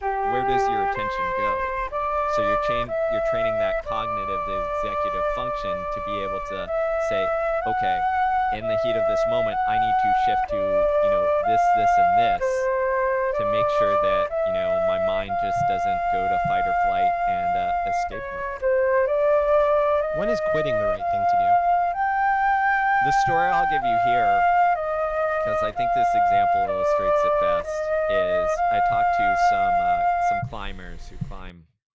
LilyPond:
\new Staff \with { instrumentName = "flute" } { \time 4/4 \tempo 4 = 63 g'4 c''4 d''4 e''4 | d''2. e''4 | fis''4 e''4 fis''4 d''4 | f''4 c''4 d''4 e''4 |
f''2. cis''8 c''8 | d''4 dis''4 f''4 g''4~ | g''4 f''4 dis''4 f''4 | d''4 dis''4 f''2 | }